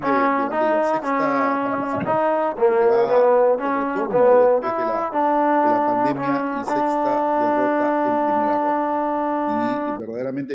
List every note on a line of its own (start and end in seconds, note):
0.02 0.51 C#4
0.51 1.02 D#4
1.02 2.05 C#4
2.05 2.56 D#4
2.58 3.08 A#3
3.08 3.58 B3
3.58 4.09 C#4
4.11 4.62 B3
4.62 5.12 E4
5.12 6.15 D4
6.15 6.67 C#4
6.68 10.00 D4